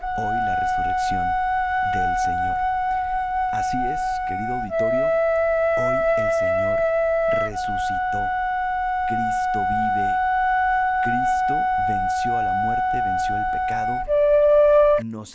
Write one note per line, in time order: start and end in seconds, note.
0.00 4.69 F#5
4.69 7.49 E5
7.49 14.05 F#5
14.06 15.00 D5